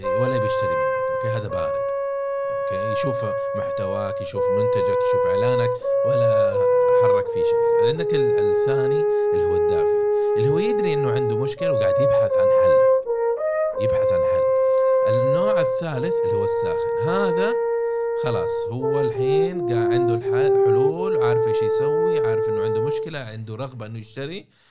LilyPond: \new Staff \with { instrumentName = "horn" } { \time 4/4 \tempo 4 = 83 c''2 cis''2~ | cis''2 b'2 | cis''4 b'4 ais'4 gis'4~ | gis'1 |
cis''4 c''4 ais'8 dis''8 c''4~ | c''2 ais'2~ | ais'2 a'8 g'8 f'4 | g'4 a'2. | }